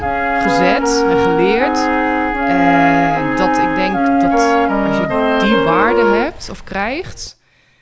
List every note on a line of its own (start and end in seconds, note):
0.00 0.41 C#4
0.00 1.57 C#4
0.00 0.78 G#4
0.00 0.78 F5
0.43 0.79 B3
0.79 1.57 A#3
0.79 1.58 A#4
0.79 2.36 F#5
1.57 2.32 C4
1.57 2.33 D#4
1.57 4.30 G#4
2.32 3.10 C#4
2.32 3.11 C#4
2.39 3.16 F5
3.12 3.91 C4
3.12 3.89 D#4
3.12 3.92 G#5
3.92 4.31 C#4
3.92 5.07 C#4
3.92 4.69 F5
4.30 4.68 A#3
4.30 4.68 C#5
4.68 5.07 G3
4.68 5.06 A#4
4.68 5.46 D#5
5.07 5.47 A3
5.07 5.46 C4
5.07 5.87 C5
5.47 6.26 A#3
5.47 5.65 C#4
5.47 6.26 C#5
5.65 5.85 D#4
5.85 6.24 F4
5.85 6.27 A#4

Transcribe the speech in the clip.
gezet en geleerd. eh, dat ik denk dat als je die waarde hebt of krijgt,